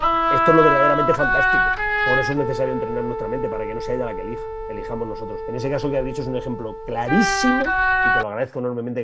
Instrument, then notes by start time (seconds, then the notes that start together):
oboe
0.00 E4
1.18 F#4
1.76 G#4
2.35 A4
7.05 G4
7.64 F#4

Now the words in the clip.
Esto es lo verdaderamente fantástico. Por eso es necesario entrenar nuestra mente para que no sea ella la que elija, elijamos nosotros. En ese caso que has dicho es un ejemplo clarísimo y te lo agradezco enormemente